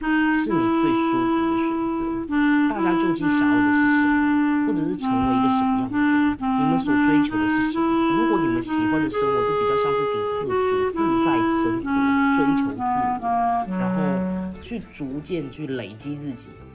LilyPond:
\new Staff \with { instrumentName = "clarinet" } { \time 4/4 \tempo 4 = 132 dis'4 e'2.~ | e'4 d'4 e'4 d'4~ | d'2. c'4~ | c'4 d'4 c'4 d'4 |
dis'4 e'2 dis'4 | gis'2. fis'4 | e'2 cis'2 | b4 ais4 fis2 | }